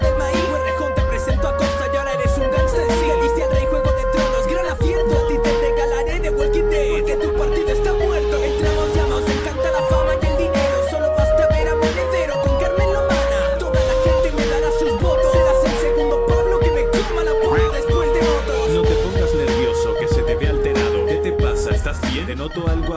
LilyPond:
\new Staff \with { instrumentName = "horn" } { \time 4/4 \tempo 4 = 88 c''2 cis''4. c''8 | ais'4 c''2 ais'4~ | ais'4 gis'2.~ | gis'2 c''4 cis''4 |
dis''4 ais'8 c''8 cis''2 | c''4 ais'4 c''4 ais'4~ | ais'4 a'4 ais'4 a'4 | ais'2 gis'2 | }